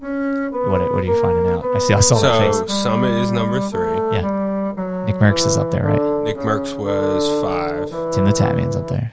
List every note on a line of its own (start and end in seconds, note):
0.00 0.51 C#4
0.51 1.03 B3
1.06 1.58 A#3
1.60 2.12 B3
2.12 2.65 A3
2.67 3.71 G3
3.71 4.21 A3
4.21 4.73 G3
4.76 5.25 F#3
5.25 5.78 E3
5.82 6.33 D3
6.33 6.82 C#3
6.82 7.88 D3
7.90 8.96 E3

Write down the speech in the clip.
what what are you finding out? I see. I saw that So face. Summit is number 3. Yeah, Nick Mercs is up there, right? Nick Mercs was five. Tim the Tatman's up there.